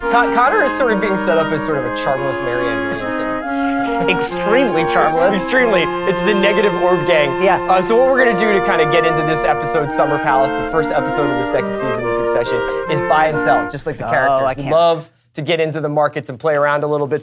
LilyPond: <<
  \new Staff \with { instrumentName = "flute" } { \time 4/4 \tempo 4 = 140 ais'4 c''4 cis''4 dis''8 cis''8 | c''4 cis''2 dis''4 | f''4. fis''8 gis''4 g''4~ | g''8 gis''4. a''2~ |
a''2. f''4~ | f''2. g''4 | f''2. dis''4 | d''4 c''2 ais'4 | }
  \new Staff \with { instrumentName = "oboe" } { \time 4/4 f'8 g'8 gis'4 ais'2 | gis'1~ | gis'4 ais'4 c''4 cis''4 | c''1~ |
c''2. d''4~ | d''2. ais'4 | c''4 ais'2~ ais'8 c''8 | d''8 ais'4. a'4 f'4 | }
  \new Staff \with { instrumentName = "clarinet" } { \time 4/4 cis'4 dis'2.~ | dis'4 f'2 dis'4 | cis'2 f'2 | e'4 f'2.~ |
f'1~ | f'2. dis'4~ | dis'4 d'8 dis'8 f'8 g'16 gis'16 g'4 | f'4 g'4 f'8 dis'8 d'4 | }
  \new Staff \with { instrumentName = "bassoon" } { \time 4/4 ais4 gis4 g2 | gis4 cis4 cis'4 c'4 | cis'4 ais4 f4 ais4 | c'4 f2.~ |
f2. ais4~ | ais2. dis'4 | a4 ais8 c'8 d'4 g8 a8 | ais4 dis4 f4 ais,4 | }
>>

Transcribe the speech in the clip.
Con- Connor is sort of being set up as sort of a charmless Marianne Williamson. Extremely charmless. Extremely. It's the negative orb gang. Yeah. Uh, so what we're going to do to kind of get into this episode, Summer Palace, the first episode of the second season of Succession, is buy and sell, just like the I characters. We love to get into the markets and play around a little bit.